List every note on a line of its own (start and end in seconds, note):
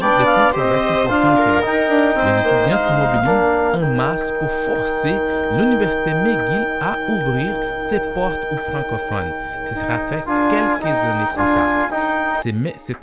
0.00 0.54 B3
0.00 0.53 D4
0.00 0.51 D5
0.00 0.25 G5
0.25 0.52 F5
0.51 1.09 C4
0.51 1.07 G4
0.51 1.32 C5
0.58 1.08 D#5
1.08 1.63 D4
1.08 1.62 F4
1.08 1.62 F5
1.36 2.18 A#4
1.62 3.24 D#4
1.62 1.88 D#4
1.62 2.70 G5
1.88 2.14 D4
2.14 2.41 C4
2.14 3.24 C5
2.43 2.69 A#3
2.69 3.24 G#3
2.69 3.78 F5
3.24 3.78 A#3
3.24 3.74 D4
3.24 12.42 A#4
3.74 10.23 D#4
3.74 10.28 G5
3.81 9.74 D#3
9.74 10.27 D#4
10.25 10.80 D4
10.25 10.79 F4
10.25 10.82 G#5
10.80 11.34 D#4
10.80 11.36 G5
11.34 11.88 D4
11.34 11.91 F4
11.34 11.90 G#5
11.89 12.42 D#4
11.89 12.42 G5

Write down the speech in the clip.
des controverses importantes au Québec. Les étudiants s'immobilisent en masse pour forcer l'Université McGill à ouvrir ses portes aux francophones. Ce sera fait quelques années plus tard. Cette